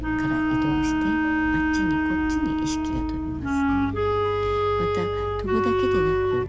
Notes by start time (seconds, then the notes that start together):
0.00 D#4
3.41 C#4
3.93 G#4
5.44 F#4